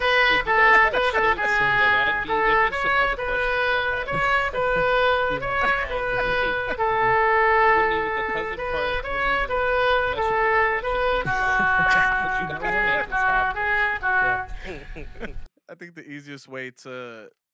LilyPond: \new Staff \with { instrumentName = "oboe" } { \time 4/4 \tempo 4 = 133 b'4 a'4 b'8 a'8 gis'4~ | gis'4 a'4 cis''4 b'4~ | b'4 cis''4 b'2 | cis''4 b'2 a'4~ |
a'2. b'4 | cis''4 b'4. a'4. | b'4 fis'2. | gis'4 fis'4 gis'4 fis'4 | }